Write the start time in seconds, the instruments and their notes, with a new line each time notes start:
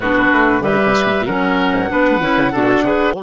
0.00 bassoon B3, clarinet D4, oboe F#4, flute B4
0.31 bassoon A3
0.60 bassoon G3, clarinet G4, oboe B4, flute E5
1.25 bassoon F#3, clarinet C#4, oboe A#4, flute F#5
1.88 bassoon B3, clarinet D4, oboe B4
2.21 bassoon C#4, clarinet E4
2.51 bassoon D4, clarinet F#4, oboe A4
2.83 clarinet G#4, oboe B4